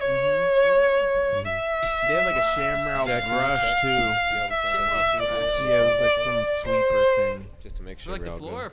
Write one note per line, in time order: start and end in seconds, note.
0.00 1.44 C#5
1.44 3.05 E5
3.05 4.50 F5
4.50 5.19 E5
5.19 6.64 D5
6.65 7.37 C5